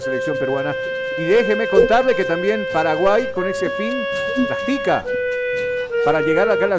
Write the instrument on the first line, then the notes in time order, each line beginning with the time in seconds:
clarinet
0.00 C5
3.35 C#5
5.04 B4
5.89 A#4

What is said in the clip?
selección peruana. Y déjeme contarle que también Paraguay con ese fin practica para llegar acá a la